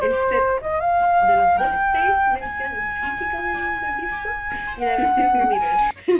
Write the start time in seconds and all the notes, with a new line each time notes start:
0.00 C5
0.61 D#5
0.80 F5
1.58 G5
2.40 G#5
4.77 F#5
5.52 G#5